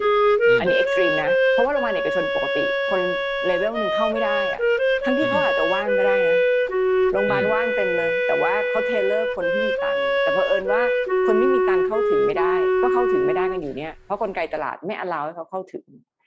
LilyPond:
\new Staff \with { instrumentName = "clarinet" } { \time 4/4 \tempo 4 = 141 gis'4 ais'8 c''8 cis''4 c''4 | cis''1~ | cis''8. dis''4 cis''4 ais'8 c''8 cis''16~ | cis''4.~ cis''16 b'2 fis'16~ |
fis'8. b'2.~ b'16~ | b'2 c''4 cis''4~ | cis''4 b'4 fis'2 | gis'4 fis'2. | }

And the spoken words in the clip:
อันนี้ extreme นะเพราะว่าโรงพยาบาลเอกชนปกติ คน เลเวลหนึ่งเข้าไม่ได้อะทั้งที่เขาอาจจะว่างก็ได้นะ โรงพยาบาลว่างเต็มเลย แต่ว่าเขา tailor คนที่มีตังค์แต่เพอเอิญว่า คนไม่มีตังค์เข้าถึงไม่ได้ ก็เข้าถึงไม่ได้กันอยู่เนี่ยเพราะกลไกตลาดไม่อลาวให้เขาเข้าถึง